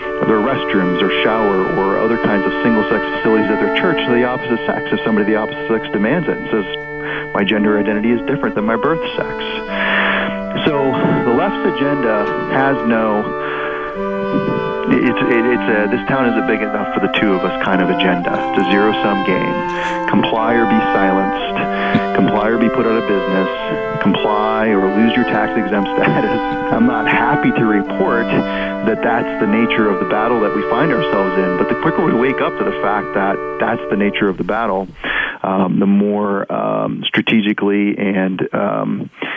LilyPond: <<
  \new Staff \with { instrumentName = "flute" } { \time 4/4 \tempo 4 = 56 d''2. e''4 | fis''1~ | fis''4 e''4. d''4.~ | d''2. e''4~ |
e''8 f''8 g''4 a''4 g''4 | f''4 e''2 fis''4 | g''4 fis''4 e''4. d''8~ | d''1 | }
  \new Staff \with { instrumentName = "oboe" } { \time 4/4 a'1~ | a'1 | b'2 a'2~ | a'4 b'4 g'2 |
c''8 b'8 c''2 d''4 | b'4 c''4. b'8 a'4 | b'4 fis'4 b'4 a'4~ | a'1 | }
  \new Staff \with { instrumentName = "clarinet" } { \time 4/4 fis'2. cis'4 | d'1~ | d'2 cis'4 fis'4~ | fis'4 g'4 d'4 c'8 b8 |
c'8 d'8 e'4 f'8 e'8 d'4 | g'2 a'8 g'8 fis'8 e'8 | d'2. cis'4 | fis'1 | }
  \new Staff \with { instrumentName = "bassoon" } { \time 4/4 d2 d'4 a4 | d2. d'8 cis'8 | b8 a8 g4 a4 d4~ | d4 g8 a8 b8 g8 c'4~ |
c'4 c4 f4 b4 | g4 c'8 b8 a4 d'8 c'8 | b4 a4 g4 a4 | d1 | }
>>